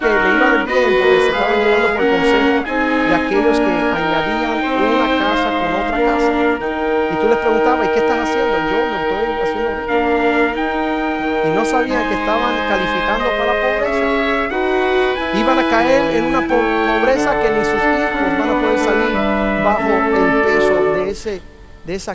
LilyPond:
<<
  \new Staff \with { instrumentName = "trumpet" } { \time 4/4 \tempo 4 = 91 ais'4 dis''4 f''4 fis''4 | gis''2 g''2 | f''2 g''2~ | g''2. f''4 |
g''2 gis''2 | dis''4 e''4 fis''4 gis''4~ | gis''4 g''4 fis''2~ | fis''4 e''4. d''4. | }
  \new Staff \with { instrumentName = "oboe" } { \time 4/4 fis'4 b'2 ais'4 | gis'4 ais'2 c''4~ | c''4 ais'2.~ | ais'1~ |
ais'2 c''2~ | c''4 cis''4 b'2~ | b'4 cis''4 a'2 | b'2 a'2 | }
  \new Staff \with { instrumentName = "viola" } { \time 4/4 dis'4 fis'4 gis'4 cis'4 | dis'4 ais4 dis'2~ | dis'4 d'4 dis'2~ | dis'2. d'4 |
dis'1 | gis'2 fis'4 e'4~ | e'2 d'2~ | d'2 cis'4 fis'4 | }
  \new Staff \with { instrumentName = "bassoon" } { \time 4/4 dis'8 cis'8 b8 ais8 gis4 ais4 | c'4 d'4 dis'4 c'4 | gis4 ais4 dis2~ | dis2. ais4 |
dis'4 dis4 gis2~ | gis4 cis'4 dis'4 e'4 | e4 a4 d4 d'8 cis'8 | b8 a8 g4 a4 d4 | }
>>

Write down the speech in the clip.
que le iba bien porque se estaban llevando por el consejo de aquellos que añadían una casa con otra casa. Y tú les preguntabas, ¿y qué estás haciendo? Yo me estoy haciendo rico. Y no sabían que estaban calificando para la pobreza. Iban a caer en una pobreza que ni sus hijos van a poder salir bajo el peso de, ese, de esa